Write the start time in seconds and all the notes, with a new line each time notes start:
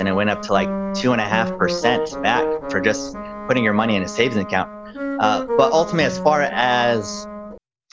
0.00 G#3
0.52 G3
1.04 G#3
1.30 F#3
1.59 F3
1.80 D#3
2.10 C#3
2.33 D#3
2.59 C#3
3.13 G#3
4.94 C#4
5.20 C4
5.47 A#3
5.72 G#3
5.99 F#3
6.50 G#3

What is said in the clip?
And it went up to like two and a half percent back for just putting your money in a savings account. Uh, but ultimately, as far as